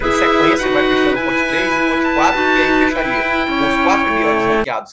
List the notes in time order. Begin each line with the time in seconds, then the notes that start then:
0.00 E4 G#4 B4 E5
0.58 D#4 F#4 F#5
1.15 E4 G#5
2.03 A5
2.33 D#4 F#4
2.90 E4 G5
3.47 C#4 C#5
4.08 A3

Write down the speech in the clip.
em sequência vai fechando o pote 3 e pote 4, que aí fecharia com os quatro piores ranqueados